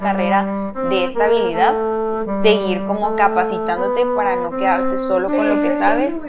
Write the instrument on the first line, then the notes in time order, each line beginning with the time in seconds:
bassoon
0.00 G3
0.73 C4
1.14 A#3
1.52 A3
2.25 G3
3.01 A3
3.75 B3
4.49 C4
5.26 D4